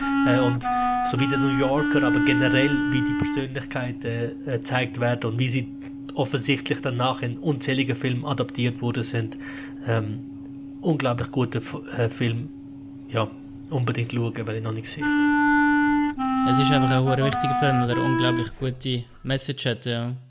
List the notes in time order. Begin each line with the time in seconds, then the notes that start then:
0.00 C#4
0.61 B3
1.14 C#4
1.74 D4
3.43 C#4
14.99 D4
16.16 C4
17.03 B3
17.19 A3
17.31 B3
17.89 E4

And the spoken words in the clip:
Äh, und so wie der New Yorker aber generell wie die Persönlichkeiten äh, gezeigt werden und wie sie offensichtlich danach in unzähligen Filmen adaptiert worden sind. Ähm, unglaublich guter F äh, Film. Ja unbedingt schauen wenn ich noch nicht habe Es ist einfach ein hoher wichtiger Film, weil er unglaublich gute Message hat, ja.